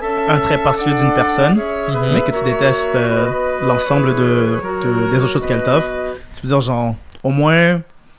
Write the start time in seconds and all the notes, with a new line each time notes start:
0.00 C#4 A4 E5 A5
0.77 D4 D5 F#5
1.51 C#4 G#4 C#5 E5
1.93 B3 B4
2.30 A#3 F#4 C#5
3.07 B3 B4 D#5
3.84 E3 G#4 C#5
4.60 F#3 F#4 A#4
5.38 B2 B4 D#5